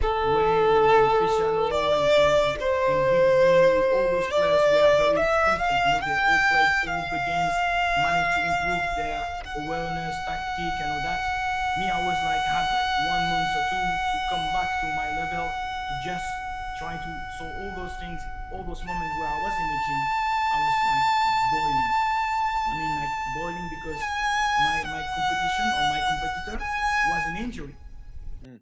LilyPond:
\new Staff \with { instrumentName = "violin" } { \time 4/4 \tempo 4 = 70 a'2 d''4 c''4~ | c''4 d''4 e''8 f''8 g''4 | f''2. fis''4~ | fis''1~ |
fis''1~ | fis''2 a''2~ | a''1 | gis''4 fis''2 gis''4 | }